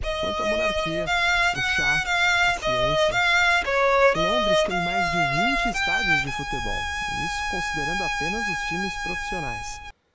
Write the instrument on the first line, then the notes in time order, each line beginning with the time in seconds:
violin
0.03 D#5
1.06 F5
1.54 F#5
2.05 F5
2.62 D#5
3.11 F5
3.65 C#5
4.15 D#5
4.70 F5
5.73 G5
6.26 G#5